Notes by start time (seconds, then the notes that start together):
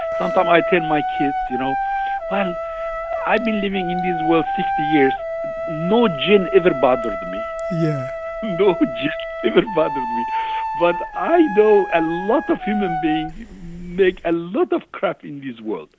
0.00 E5
0.74 F#5
1.49 G5
2.19 E5
3.71 F#5
4.44 G5
5.17 E5
9.65 A5
11.09 G#5
12.57 F#5